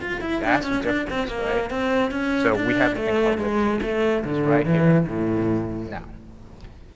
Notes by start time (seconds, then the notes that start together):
0.00 F4
0.21 E4
0.44 D4
0.63 C#4
0.84 D4
1.10 C4
1.28 A#3
1.70 C4
2.11 C#4
2.55 D4
2.96 A3
3.37 G#3
3.81 A3
4.24 D3
4.65 E3
5.08 A2